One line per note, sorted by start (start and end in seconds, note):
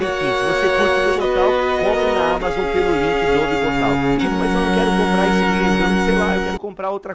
0.00 1.19 A#3
0.00 2.41 F#4
0.00 1.20 C#5
0.00 1.19 F#5
1.19 2.39 B3
1.19 1.80 B4
1.19 2.39 D#5
1.84 2.41 A#4
2.41 3.61 C#4
2.41 6.57 C#4
2.41 4.18 G#4
2.41 4.18 F5
3.62 4.20 C#3
4.18 6.57 F#3
4.18 6.57 A#4
4.18 6.57 F#5